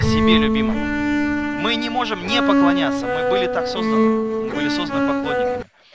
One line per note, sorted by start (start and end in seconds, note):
0.02 0.73 A3
0.73 2.23 D4
2.28 3.02 C#4
3.02 3.75 B3
3.75 4.50 A3
4.53 4.88 D4
4.88 5.24 C#4
5.24 5.61 B3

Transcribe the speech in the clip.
себе любимому. Мы не можем не поклоняться, мы были так созданы, мы были созданы поклонниками.